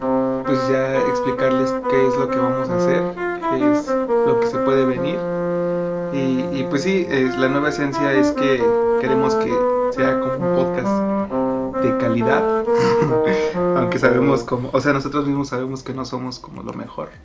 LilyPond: \new Staff \with { instrumentName = "bassoon" } { \time 4/4 \tempo 4 = 133 c4 c'4 b4 c'4 | b4 c'4 f4 f'8 e'8 | d'8 c'8 ais4 c'4 f4~ | f1 |
f'4. e'8 d'8 c'8 ais4 | a4 b4 c'4 f4 | g4 c4 c'4 a4 | ais4 dis4 f4 ais,4 | }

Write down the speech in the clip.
pues ya explicarles qué es lo que vamos a hacer, qué es lo que se puede venir. Y, y pues sí, es, la nueva esencia es que queremos que sea como un podcast de calidad. Aunque sabemos como, o sea, nosotros mismos sabemos que no somos como lo mejor,